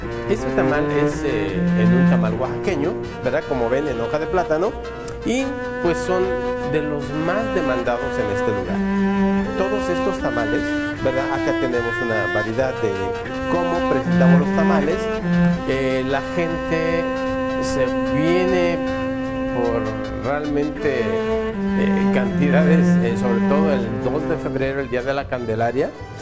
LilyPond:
\new Staff \with { instrumentName = "cello" } { \time 4/4 \tempo 4 = 78 ais,8 c8 d8 dis8 f4 ais,4 | ais2. b4~ | b4~ b16 c'4 b4 g8.~ | g16 c'4 d'4 e'4 f'8.~ |
f'16 ais4 c'4 f8 g8 a8 f16~ | f16 c'2.~ c'8.~ | c'2. a4 | g4 f4 g4 c4 | }